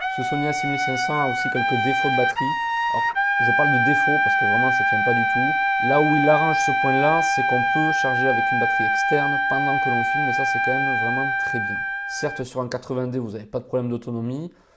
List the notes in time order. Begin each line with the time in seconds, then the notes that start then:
0.00 F#5
1.54 G5
2.35 A#5
3.14 G5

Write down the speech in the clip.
Ce Sony A6500 a aussi quelques défauts de batterie. Alors, je parle de défaut parce que vraiment ça tient pas du tout. Là où il arrange ce point-là, c'est qu'on peut charger avec une batterie externe pendant que l'on filme et ça c'est quand même vraiment très bien. Certes sur un 80D vous n'avez pas de problème d'autonomie,